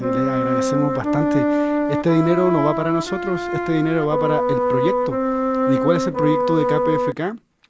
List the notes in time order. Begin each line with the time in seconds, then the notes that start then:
0.00 C4
1.03 D4
2.07 E4
3.05 F4
4.09 B3
5.09 C4
6.13 B3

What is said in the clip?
Les agradecemos bastante. Este dinero no va para nosotros, este dinero va para el proyecto. ¿Y cuál es el proyecto de KPFK?